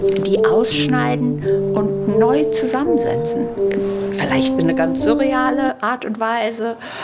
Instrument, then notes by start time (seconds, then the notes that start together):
tuba
0.00 G3
0.35 A3
0.70 D3
1.43 G3
2.11 A3
2.85 A#3
3.56 G3
4.28 C4
5.00 D4